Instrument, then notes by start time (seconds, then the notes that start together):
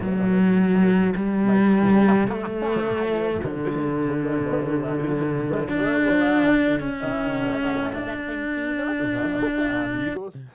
cello
0.00 F#3
1.15 G3
2.27 A3
3.43 D3
5.68 D4
6.79 C#4
7.92 D4